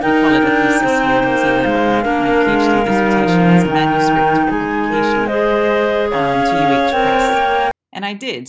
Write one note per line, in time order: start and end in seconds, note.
0.00 2.02 D#4
0.00 0.42 D#4
0.00 0.81 A#4
0.00 1.63 G5
0.42 0.82 D4
0.81 1.23 C4
0.81 2.03 C5
1.23 1.64 A#3
1.63 2.05 G#3
1.63 3.66 F5
2.02 2.45 A#3
2.02 2.83 D4
2.02 4.46 A#4
2.45 2.86 G#3
2.83 3.26 G3
2.83 5.26 D#4
3.26 3.65 F3
3.65 4.46 D#3
3.65 4.49 G5
4.48 6.12 G#3
4.48 4.88 G#4
4.48 5.26 G#5
4.89 5.26 A#4
5.26 6.91 G#4
5.26 6.07 C5
5.26 6.07 D#5
6.10 6.92 C#4
6.10 7.71 C#5
6.10 6.91 F5
6.91 7.32 C4
6.91 7.71 A#4
6.91 7.71 G5
7.32 7.71 A#3